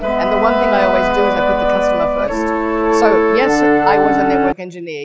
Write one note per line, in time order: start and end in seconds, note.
0.00 2.28 G#3
0.00 2.29 B3
0.00 2.28 B4
0.00 1.13 E5
1.15 2.27 D5
2.27 3.40 A3
2.27 3.38 E4
2.27 4.52 A4
2.27 3.40 C#5
3.38 4.52 D3
3.38 3.95 D4
3.45 4.52 F#5
4.00 4.52 C#4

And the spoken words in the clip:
and the one thing I always do is I put the customer first. So yes, I was a network engineer.